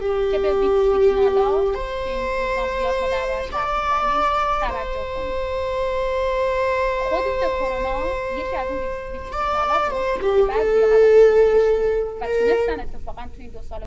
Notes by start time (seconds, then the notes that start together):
0.00 G4
1.74 C5
3.51 D5
4.68 C5
9.32 D5
9.91 C5
10.21 G4
10.50 A4
12.23 A#4